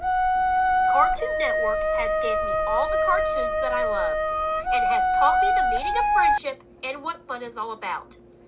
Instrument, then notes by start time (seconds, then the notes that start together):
flute
0.00 F#5
1.17 D#5
4.63 F#5
5.80 G#5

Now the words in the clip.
Cartoon Network has gave me all the cartoons that I loved and has taught me the meaning of friendship and what fun is all about.